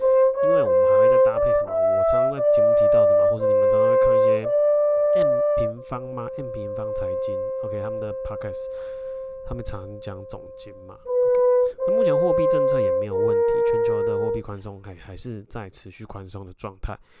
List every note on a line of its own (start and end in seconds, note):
0.00 0.34 C5
0.34 0.65 C#5
0.65 1.33 C5
1.33 1.67 D5
1.68 2.36 E5
2.36 3.39 D5
3.39 4.41 C5
4.43 5.76 D5
5.76 11.05 C5
11.05 11.73 B4
11.78 13.10 C5
13.10 14.46 A#4